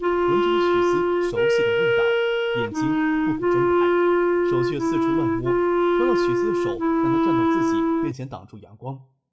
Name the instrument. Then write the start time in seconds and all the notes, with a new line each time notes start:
clarinet
0.00 F4
1.32 A#4
2.71 D#4
3.38 F4
4.75 E4
5.42 F4
6.77 E4